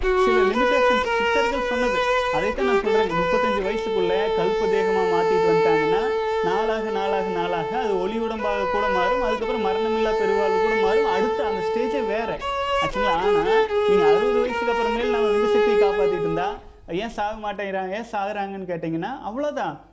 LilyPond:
\new Staff \with { instrumentName = "violin" } { \time 4/4 \tempo 4 = 116 fis'4 b'4 ais'4 b'4~ | b'4 g'8 a'8 b'4 a'4~ | a'1~ | a'1~ |
a'16 b'2 a'4.~ a'16~ | a'1 | cis''4 b'8 gis'8 a'8 gis'4. | ais'4 gis'2. | }